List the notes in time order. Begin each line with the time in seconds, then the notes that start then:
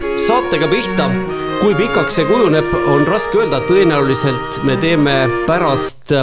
0.00 C#4 F4 G#4 C#5
0.42 A#3 A#4
0.83 F#3 F#4
1.24 D#3 D#5
1.48 C5
1.67 C#3 G#4 C#5 F5
2.08 G#3 C5 D#5
2.34 F#4
2.51 A#3 F4 A#4 D5
3.06 G4
3.15 G#4
3.34 D#3 G4 D#5
4.64 G3
4.86 G#3
5.06 A#3 F4 D5
5.50 D#3 G4 D#5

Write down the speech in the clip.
saatega pihta kui pikaks see kujuneb, on raske öelda, tõenäoliselt me teeme pärast